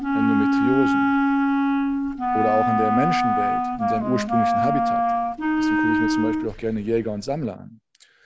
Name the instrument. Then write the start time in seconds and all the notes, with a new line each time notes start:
clarinet
0.00 C#4
2.18 B3
3.77 A#3
3.99 G#3
4.27 A#3
5.38 D#4